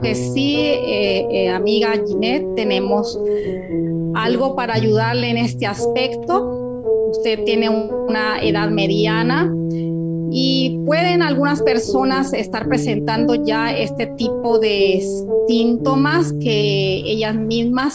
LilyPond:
\new Staff \with { instrumentName = "tuba" } { \time 4/4 \tempo 4 = 114 b,4 b4 ais4 gis4 | fis4 b8 ais8 gis8 fis8 e4 | fis4 b,2 ais4 | b4 a4 gis4 b4 |
e1~ | e2 a8 g8 fis4 | d4 d'4 cis'4 b8 a8 | g4 a4 d2 | }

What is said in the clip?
que sí, eh, eh, amiga Ginette, tenemos algo para ayudarle en este aspecto usted tiene una edad mediana y pueden algunas personas estar presentando ya este tipo de síntomas que ellas mismas